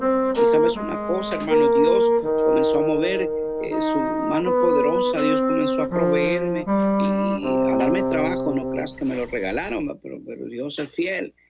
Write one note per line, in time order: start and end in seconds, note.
0.00 0.35 C4
0.35 0.72 A#3
0.74 1.48 G#3
1.48 2.22 A#3
2.22 3.69 D#3
3.69 4.43 D#4
4.43 5.14 B3
5.14 5.89 C4
5.90 6.64 F3
6.65 7.39 G3
7.41 8.89 C3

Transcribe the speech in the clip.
Y sabes una cosa, hermano, Dios comenzó a mover eh, su mano poderosa, Dios comenzó a proveerme y, a darme trabajo, no creas que me lo regalaron, pero, pero Dios es fiel.